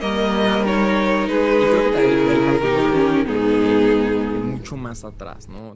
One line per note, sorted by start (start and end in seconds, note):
0.00 1.28 G3
0.00 0.65 A#3
0.00 1.30 A#4
0.00 0.65 D#5
0.65 1.96 D#4
0.65 1.27 C#5
1.27 1.93 G#3
1.27 2.61 G#4
1.27 1.92 B4
1.95 2.60 C#3
1.95 2.61 E4
1.95 3.25 A#4
2.60 3.25 D#3
2.60 2.92 D#4
2.60 3.25 G4
2.92 3.25 C#4
3.25 4.59 G#2
3.25 4.55 B3
3.25 4.56 D#4
3.25 4.56 G#4